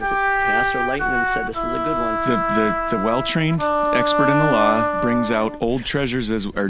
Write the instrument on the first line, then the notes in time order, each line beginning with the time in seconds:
oboe
0.00 G4
0.98 F#4
1.53 E4
3.57 D4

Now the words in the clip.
I was Pastor Lightning said this is a good one. The the the well trained expert in the law brings out old treasures as or